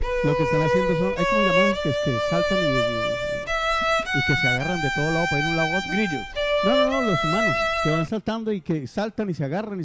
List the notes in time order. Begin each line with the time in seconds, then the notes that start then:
0.02 B4
1.16 C#5
1.73 D5
3.46 E5
4.05 F#5
4.59 G5
6.35 D5
6.90 E5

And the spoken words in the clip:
lo que están haciendo son, hay como llamados que es que saltan y, y, y que se agarran de todo lado para ir de un lado a otro. Grillos. No, no, no, los humanos que van saltando y que saltan y se agarran y